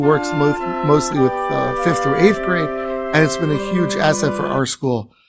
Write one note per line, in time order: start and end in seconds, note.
0.00 0.58 D4
0.00 1.14 F4
0.00 0.59 F5
0.00 1.15 A5
0.58 1.16 C4
0.58 1.15 E5
1.14 2.32 B3
1.14 4.03 G4
1.14 2.87 D5
1.14 1.73 G5
1.76 2.29 F5
2.29 3.48 C4
2.29 3.44 E5
2.87 4.03 C5
3.46 4.60 G3
3.46 4.60 D5
4.04 4.60 F4
4.04 4.60 B4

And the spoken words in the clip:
works most, mostly with uh, fifth through eighth grade, and it's been a huge asset for our school.